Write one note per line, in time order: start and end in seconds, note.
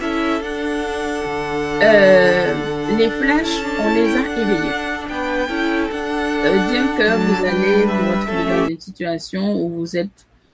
0.00 0.40 C#4
0.00 0.42 E4
0.00 5.08 A4
0.00 0.41 E5
0.40 1.23 D4
0.40 3.41 D4
0.40 3.42 F#5
1.25 2.99 D3
2.99 3.40 D4
3.41 4.25 C#4
3.41 3.61 E4
3.41 4.04 A5
3.62 3.82 D4
3.82 4.24 E4
4.04 4.24 G5
4.24 5.48 D4
4.24 5.07 D4
4.24 5.06 F#5
5.08 5.48 B3
5.08 5.48 B4
5.08 5.90 G5
5.48 5.90 C#4
5.48 5.90 E4
5.48 7.45 A4
5.90 8.28 D4
5.90 7.05 D4
5.90 7.04 F#5
7.04 7.44 F#3
7.04 7.44 A5
7.44 8.27 G3
7.44 8.26 B4
7.44 7.86 G5
7.88 8.68 E5
8.26 8.68 A3
8.26 8.68 C#4
8.26 8.47 A4
8.49 8.68 G4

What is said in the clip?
Euh, les flashs, on les a éveillés. Ça veut dire que vous allez vous retrouver dans une situation où vous êtes